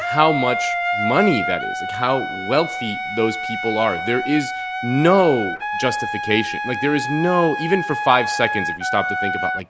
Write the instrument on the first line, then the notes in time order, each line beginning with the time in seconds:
trumpet
0.00 F5
1.58 F#5
5.59 G#5
8.79 F#5